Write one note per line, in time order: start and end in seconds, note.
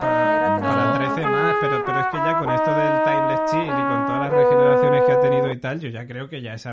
0.02 0.61 D#4
0.61 1.22 C#4
1.23 1.85 G#4
1.85 2.13 F#4
2.13 2.44 E4
2.47 3.67 D#4
3.67 4.28 C#4
4.29 5.51 B3